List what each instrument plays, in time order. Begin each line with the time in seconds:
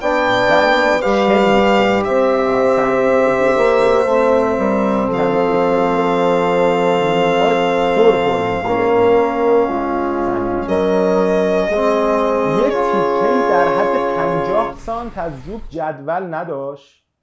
0.00 bassoon B3, trombone D4, horn D5, violin G5
1.01 bassoon G3, trombone G4, horn B4, violin F5
2.03 bassoon C4, horn C5, violin E5
3.57 bassoon A#3
4.04 bassoon A3, trombone C4
4.58 bassoon G3, horn A#4
5.07 bassoon F3, horn A4, violin F5
8.65 bassoon A#3, trombone C#4, horn A#4
9.68 bassoon G#3, horn F4
10.67 bassoon F#3, horn A#4, violin D#5
11.68 bassoon G#3, trombone C4, horn G#4
12.69 bassoon C#3, trombone F4, violin C#5